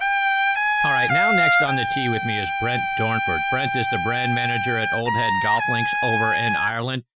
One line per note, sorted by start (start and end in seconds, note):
0.00 0.55 G5
0.55 1.09 G#5
1.09 1.65 F5
1.66 5.03 G5
5.05 5.59 A#5
5.59 6.71 G#5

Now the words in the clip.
All right, now next on the tee with me is Brent Dornford. Brent is the brand manager at Old Head Golf Links over in Ireland.